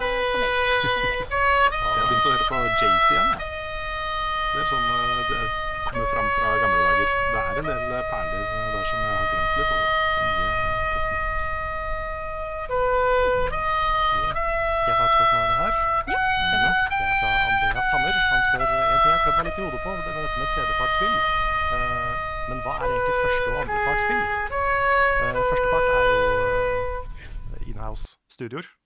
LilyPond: \new Staff \with { instrumentName = "oboe" } { \time 4/4 \tempo 4 = 71 b'4. cis''8 dis''4 e''4 | dis''2. cis''4~ | cis''4 dis''2.~ | dis''2. b'4 |
dis''4 e''2 fis''4 | g''4 fis''4 e''4 dis''4~ | dis''2. b'4 | gis'4 cis''4 b'2 | }